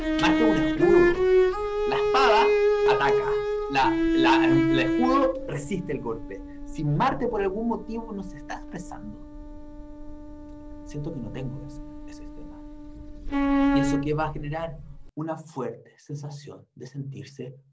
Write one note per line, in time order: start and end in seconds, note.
0.00 0.76 D#4
0.78 1.14 F4
1.14 1.52 F#4
1.52 3.79 G#4
3.83 5.32 E4
5.32 13.29 D4
13.29 14.05 C#4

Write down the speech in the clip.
Marte es un escudo. La espada ataca. La, el escudo resiste el golpe. Si Marte por algún motivo no se está expresando, siento que no tengo ese, ese sistema. Y eso que va a generar una fuerte sensación de sentirse